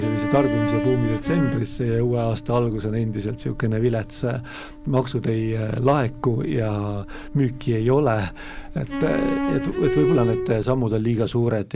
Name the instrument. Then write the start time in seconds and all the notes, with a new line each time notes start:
viola
0.00 D4
1.22 C#4
1.61 D4
8.89 C#4
9.73 F#4